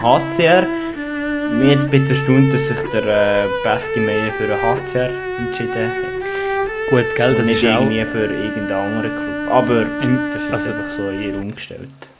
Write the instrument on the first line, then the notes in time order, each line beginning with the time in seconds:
cello
0.00 E4
0.94 D4
1.88 A4
2.86 B4
3.81 A4
4.29 G4
4.78 F#4
6.21 G4
6.67 A4
7.61 D4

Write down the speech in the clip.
HCR. Mir hat ein bisschen erstaunt, dass sich der äh, Baski Meyer für den HCR entschieden hat. Gut, gell, Und das nicht ist auch... irgendwie für irgendeinen anderen Club. Aber Im, das ist jetzt also, einfach so eher umgestellt.